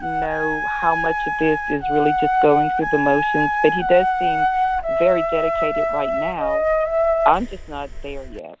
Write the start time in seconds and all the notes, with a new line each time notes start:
0.00 F#5
0.27 G#5
1.79 F#5
2.80 G#5
3.79 F#5
4.82 E5
6.37 D#5
6.84 E5